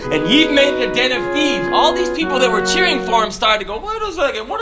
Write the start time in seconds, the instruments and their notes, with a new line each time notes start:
0.00 bassoon B2, horn D#4, clarinet G#4, oboe B4
0.58 clarinet F#4
1.10 bassoon C#3, horn C#4, clarinet F4, oboe G#4
1.65 horn B3
2.20 bassoon F#3, horn A#3, oboe F#4, clarinet F#4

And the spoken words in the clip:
And you've made it a den of thieves. All these people that were cheering for him started to go, Wait a second, what